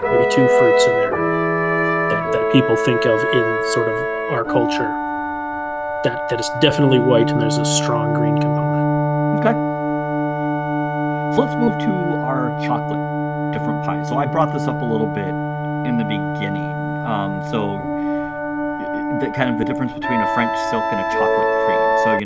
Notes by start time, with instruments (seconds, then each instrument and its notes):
0.00 tuba G#3, trombone B3, horn B4, trumpet E5
1.11 tuba E3, trombone E4, horn G#4, trumpet D5
2.20 tuba A3, horn A4, trumpet C#5
4.44 tuba D4, trombone D4, trumpet F#5
6.68 tuba D3
17.80 tuba D4
20.01 tuba C#4, trombone E4, trumpet A5
21.10 tuba A3, horn C#5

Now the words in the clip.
maybe two fruits in there, that that people think of in sort of our culture that that is definitely white and there's a strong green component. Okay. So let's move to our chocolate different pies. So I brought this up a little bit in the beginning. Um, so the kind of the difference between a French silk and a chocolate cream. So you